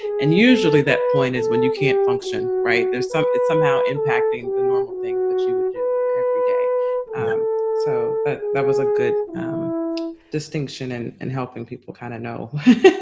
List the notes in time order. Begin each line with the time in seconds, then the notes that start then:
0.00 G#4
0.45 A4
0.85 B4
1.34 A4
1.76 G4
2.22 F#4
3.10 B4
3.94 A4
4.42 G4
4.89 F#4
5.74 B4
7.07 A4
8.38 G#4
9.27 E4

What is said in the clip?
And usually that point is when you can't function, right? There's some it's somehow impacting the normal things that you would do every day. Um, so that that was a good um, distinction in, in helping people kind of know